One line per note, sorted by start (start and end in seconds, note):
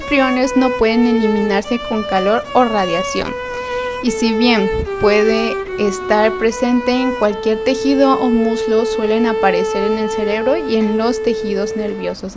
0.00 0.40 C#5
0.42 0.81 B4
0.81 1.63 A4
1.63 2.44 D5
2.44 3.23 C#5
3.23 4.04 B4
4.05 4.84 A4
4.84 5.65 G4
5.67 6.48 F#4
6.49 7.28 B4
7.28 12.14 A4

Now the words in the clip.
priones no pueden eliminarse con calor o radiación. Y si bien puede estar presente en cualquier tejido o muslo, suelen aparecer en el cerebro y en los tejidos nerviosos